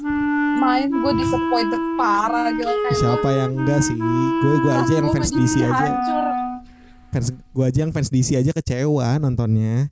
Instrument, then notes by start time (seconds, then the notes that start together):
clarinet
0.00 D4
0.88 E4
2.22 D#4
2.63 G#4
3.53 D#4
3.96 E4
5.28 D#4
5.74 B3